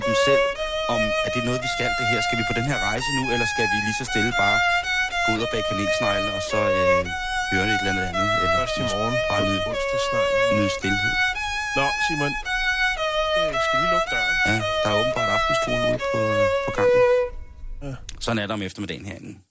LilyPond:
\new Staff \with { instrumentName = "violin" } { \time 4/4 \tempo 4 = 111 cis''4 dis''2 f''4~ | f''4 fis''8 ais''8 gis''4. fis''8 | f''4 fis''8 f''8 dis''2 | cis''4 fis''2 e''4 |
dis''2 cis''2 | fis''4 gis''2 fis''4 | dis''4 e''4 fis''4 dis''4 | e''4 dis''8 cis''4. b'4 | }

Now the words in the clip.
dem selv, om at det er noget, vi skal det her. Skal vi på den her rejse nu, eller skal vi lige så stille bare gå ud og bage kanelsnegle, og så øh, høre et eller andet andet? Eller Først i morgen Bare nyde, onsdagsneglen. nyde stillhed. Nå, Simon. Jeg øh, skal lige lukke døren. Ja, der er åbenbart aftenskole ude på, øh, på gangen. Ja. Sådan er der om eftermiddagen herinde.